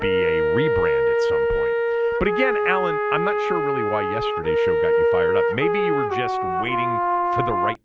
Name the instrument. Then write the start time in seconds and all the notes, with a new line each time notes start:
trombone
0.00 A#4
2.23 G#4
4.43 A#4
5.60 G#4
6.10 F#4
6.67 F4